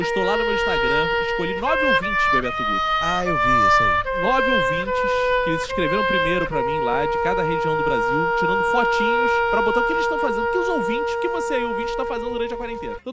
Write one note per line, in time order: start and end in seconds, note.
0.00 1.62 A#4
1.65 2.01 C5
2.01 2.42 D5
2.43 3.24 D#5
3.24 4.04 D5
4.04 4.85 C5
4.85 5.66 B4
5.68 6.49 C5
6.50 12.99 A#4